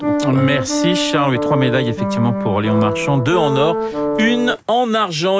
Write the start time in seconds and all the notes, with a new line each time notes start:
0.00 D4
0.33 C4
0.68 D4
1.32 D3
1.96 G3
2.62 E3
3.29 A3
3.91 D3